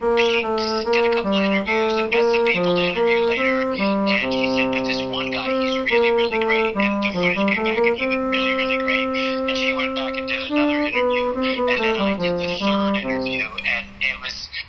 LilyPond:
\new Staff \with { instrumentName = "bassoon" } { \time 4/4 \tempo 4 = 143 ais4 a4 ais4 g4 | a4 ais4 f4 ais4 | c'4 g4 c2~ | c4 c'4 ais4 a4 |
g4 f8 g8 a8 ais8 c'4~ | c'1~ | c'4 d'4 b4 c'8 b8 | a8 g8 f4 g4 c4 | }